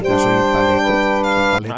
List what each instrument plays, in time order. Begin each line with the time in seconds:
0.00 tuba G3, saxophone D4 C5, violin G5
0.81 saxophone B4
1.23 violin F5